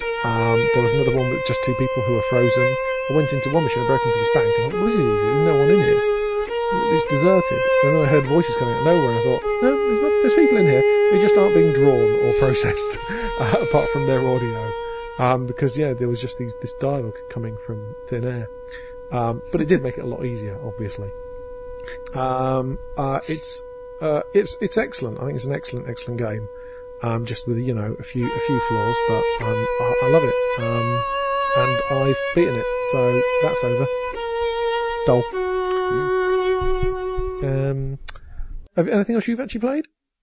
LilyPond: \new Staff \with { instrumentName = "violin" } { \time 4/4 \tempo 4 = 51 ais'4 c''2 ais'4 | gis'4. ais'8 c''4 ais'4 | gis'2. ais'4~ | ais'4 b'2.~ |
b'1~ | b'1 | ais'4 b'4 cis''4. b'8~ | b'4 ais'4 fis'2 | }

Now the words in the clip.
Um, there was another one with just two people who were frozen. I went into one machine, I broke into this bank, and I thought, well, this is easy. There's no one in here. It's deserted. And then I heard voices coming out of nowhere, and I thought, no, there's not. There's people in here. They just aren't being drawn or processed, uh, apart from their audio. Um, because yeah, there was just these this dialogue coming from thin air. Um, but it did make it a lot easier, obviously. Um, uh, it's uh, it's it's excellent. I think it's an excellent, excellent game. Um, just with you know a few a few flaws, but um, I, I love it. Um, and I've beaten it, so that's over. Dull. Hmm. Um, have, anything else you've actually played?